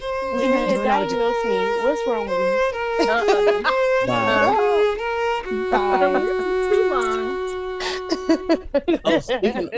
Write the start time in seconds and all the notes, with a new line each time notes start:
0.00 C5
0.91 A#4
2.27 C5
2.72 A#4
3.19 G#4
3.65 C5
4.07 C#5
4.54 G#4
4.98 A#4
5.44 F#4